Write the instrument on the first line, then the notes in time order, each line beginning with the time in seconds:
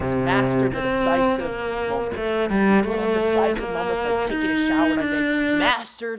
cello
0.00 C3
0.73 C4
1.39 A#3
2.16 A3
2.49 G3
2.84 A3
3.58 A#3
4.29 D#4
4.99 D4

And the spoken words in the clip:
was master the decisive moment. These little decisive moments, like taking a shower in our day, master